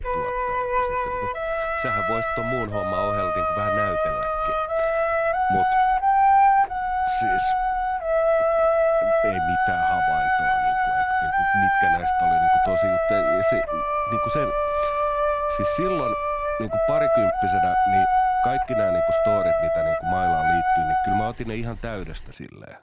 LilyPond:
\new Staff \with { instrumentName = "flute" } { \time 4/4 \tempo 4 = 90 b'2 e''2 | dis''2. e''4 | fis''4 g''4 fis''2 | e''2 fis''2~ |
fis''4 g''4 fis''4 e''4~ | e''8 d''2.~ d''8~ | d''4 e''4 fis''2 | e''2 fis''2 | }